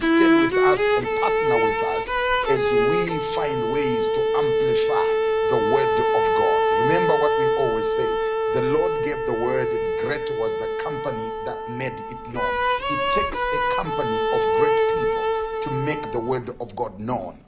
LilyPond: \new Staff \with { instrumentName = "violin" } { \time 4/4 \tempo 4 = 117 e'4 fis'8 gis'8 a'2 | b'8. a'16 gis'4 a'2~ | a'1~ | a'1~ |
a'1~ | a'1 | b'4 cis''4 b'4 a'4~ | a'1 | }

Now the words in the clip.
stand with us and partner with us as we find ways to amplify the word of God. Remember what we always say. The Lord gave the word and great was the company that made it known. It takes a company of great people to make the word of God known.